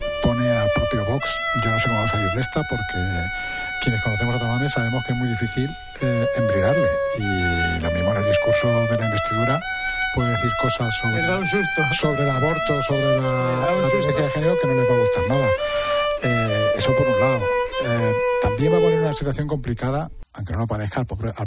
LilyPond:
\new Staff \with { instrumentName = "violin" } { \time 4/4 \tempo 4 = 100 d''2 e''2 | fis''1~ | fis''2 cis''2 | fis''4 d''2 e''4 |
fis''4 e''4 fis''4 g''4 | e''4. d''8 c''2 | b'4. c''8 d''4 e''8 d''8 | c''4 b'8 c''16 d''16 b'4 a'4 | }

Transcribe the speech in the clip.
pone al propio Vox, yo no sé cómo va a salir de esta, porque quienes conocemos a Tamames sabemos que es muy difícil eh, embridarle. Y lo mismo en el discurso de la investidura puede decir cosas sobre, Les da un susto. sobre el aborto, sobre la, la violencia de género que no les va a gustar nada. Eh, eso por un lado. Eh, también va a poner una situación complicada, aunque no lo parezca, al propio, al